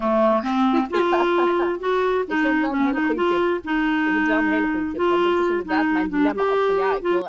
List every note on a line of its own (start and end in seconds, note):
0.00 0.42 A3
0.42 0.88 C4
0.90 1.79 F4
1.79 2.24 F#4
2.27 2.70 D#4
2.70 2.92 C#4
2.92 3.15 D#4
3.15 3.60 F4
3.64 4.95 D#4
4.95 5.63 F4
5.65 6.09 D#4
6.09 6.31 D4
6.34 7.01 G4
7.01 7.22 F4